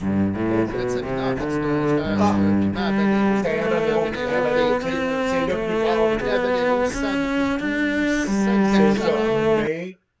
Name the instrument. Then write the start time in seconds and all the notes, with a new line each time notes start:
cello
0.01 G2
0.34 A2
0.70 B2
1.03 C3
1.39 D3
2.04 G2
2.75 G3
3.45 A3
4.14 B3
4.81 C4
5.50 A3
6.20 B3
6.93 C#4
7.59 D4
8.27 G3
8.97 A3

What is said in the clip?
du Red Savina. Red Savina, en fait, c'est un, un, Ah! c'est un piment habanero. C'est un habanero. C'est le plus fort des Le habanero, ça a beaucoup de goût, ça a une C'est belle ça. chaleur. Mais